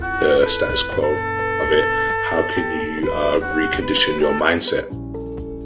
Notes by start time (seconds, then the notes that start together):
0.00 F#4
0.40 B4
1.01 A4
3.03 B4
3.40 F#4
3.80 B4
4.21 A4